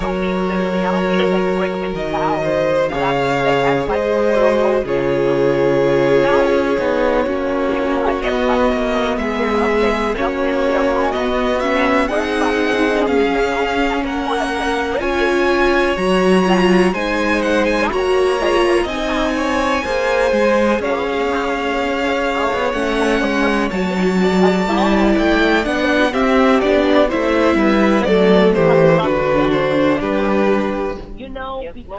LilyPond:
<<
  \new Staff \with { instrumentName = "violin" } { \time 4/4 \tempo 4 = 62 cis''2 dis''4 f''4 | dis''4 cis''2.~ | cis''8 dis''4 e''4 cis''4 dis''8 | e''8 fis''4 f''4 fis''4 gis''8~ |
gis''8 ais''4 gis''8 fis''16 gis''16 ais''4 gis''8~ | gis''4. f''2 fis''8~ | fis''8 a''4. g''8 fis''8 e''8 d''8 | e''4 d''8 c''8 b'8 c''8 b'4 | }
  \new Staff \with { instrumentName = "violin" } { \time 4/4 ais'2~ ais'8 c''8 cis''4 | c''4 gis'2~ gis'8 fis'8~ | fis'4. gis'4 fis'4.~ | fis'8 gis'2 ais'4 cis''8~ |
cis''4. c''4 cis''4 dis''8 | cis''8 c''4 cis''2~ cis''8~ | cis''4 d''2 g'4 | c''8 b'8 a'8 g'8 fis'4 g'4 | }
  \new Staff \with { instrumentName = "viola" } { \time 4/4 fis'2. gis'4~ | gis'8 fis'8 f'2 dis'8 cis'8~ | cis'8 b2 cis'4 b8 | cis'8 dis'4 cis'2 f'8~ |
f'8 fis'8 f'8 dis'4 fis'8 f'8 dis'8~ | dis'8 gis'2. cis'8~ | cis'8 fis'4 e'4 d'8 c'8 d'8 | e'4 a4 d'2 | }
  \new Staff \with { instrumentName = "cello" } { \time 4/4 fis2 dis4 cis4 | gis4 cis4. cis'8 b8 ais8~ | ais8 b8 ais8 gis4 ais4 b8~ | b8 c'4 cis'4 ais4 cis'8~ |
cis'8 fis4 gis4 ais4 c'8~ | c'8 ais8 gis8 cis'4.~ cis'16 b16 a8 | gis8 fis4 g8 a8 b8 c'8 b8 | a8 g8 fis8 e8 d4 g4 | }
>>